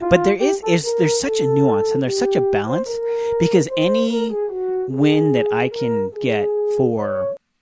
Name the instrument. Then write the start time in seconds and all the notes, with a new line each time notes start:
horn
0.01 F4
0.38 G4
0.62 A4
0.83 A#4
1.24 A4
2.04 G4
2.66 C5
2.86 A#4
3.68 C5
4.09 A#4
4.29 G#4
4.49 F#4
4.90 G#4
5.71 A#4
6.12 G#4
6.96 C#5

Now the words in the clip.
But there is is there's such a nuance and there's such a balance because any win that I can get for